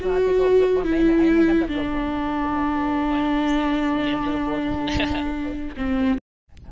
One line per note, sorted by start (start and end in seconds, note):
0.00 0.84 F#4
0.84 1.68 E4
1.68 5.75 D4
5.76 6.18 C4